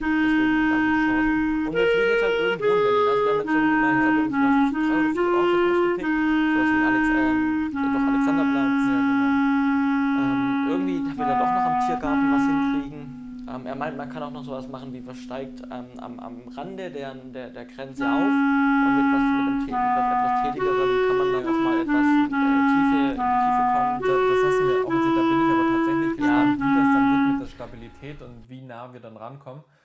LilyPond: \new Staff \with { instrumentName = "clarinet" } { \time 4/4 \tempo 4 = 70 dis'2 ais'4 gis'4 | dis'4 cis'8 dis'8 f'4 dis'4~ | dis'4 cis'2.~ | cis'4 b4 cis'4 b4~ |
b1~ | b4 cis'2 b4 | fis'4 e'8 d'8 cis'4 b4 | fis'4 e'4. d'8 cis'4 | }